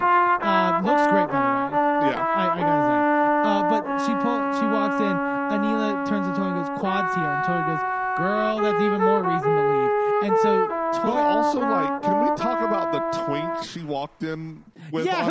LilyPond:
\new Staff \with { instrumentName = "trombone" } { \time 4/4 \tempo 4 = 140 f'4 e'4 d'4 cis'4 | d'4 e'4 d'2~ | d'4 cis'2.~ | cis'1 |
fis'1 | gis'4 a'8 fis'8 gis'2 | a'4 e'4 d'4 cis'4 | d'4 e'2. | }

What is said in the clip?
Um, looks great, by the way. Yeah. I, I gotta say. Uh, but she pull she walks in. Anila turns to Toya and goes, "Quad's here," and Toya goes, "Girl, that's even more reason to leave." And so But also, like, can we talk about the twink she walked in with Yeah, on